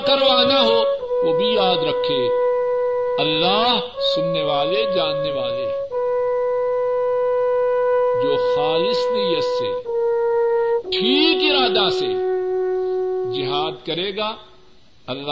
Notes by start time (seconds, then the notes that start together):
0.00 C#5
0.99 B4
3.93 C#5
5.90 B4
9.85 A#4
10.84 F#4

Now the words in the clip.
کروانا ہو، وہ بھی یاد رکھے۔ اللہ سننے والے، جاننے والے۔ جو خالص نیت سے، ٹھیک ارادہ سے جہاد کرے گا، اللہ